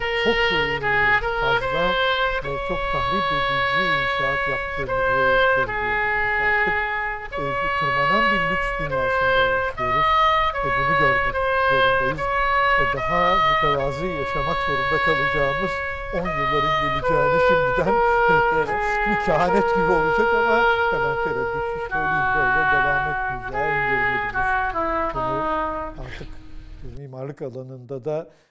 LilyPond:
\new Staff \with { instrumentName = "oboe" } { \time 4/4 \tempo 4 = 74 ais'4 gis'8 ais'8 c''4 cis''4~ | cis''2 c''4 gis'4~ | gis'4 cis''2 c''4 | dis''4 cis''4 c''4 cis''4 |
dis''4 cis''2. | dis''4 b'4 ais'4 gis'4 | ais'2. fis'4~ | fis'4 gis'4 fis'8 e'8 dis'4 | }